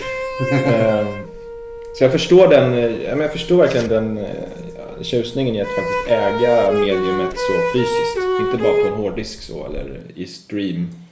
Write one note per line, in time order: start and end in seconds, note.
0.00 1.24 C5
1.24 5.64 A#4
5.64 6.06 B4
6.08 6.68 A#4
6.68 6.89 G#4
6.89 7.31 F#4
7.35 7.75 B4
7.75 8.16 A#4
8.16 8.57 F#4
8.59 9.01 G#4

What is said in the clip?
Ehm, så jag förstår den, eh, jag förstår verkligen den eh, tjusningen i att faktiskt äga mediumet så fysiskt. Inte bara på en hårddisk så eller i stream.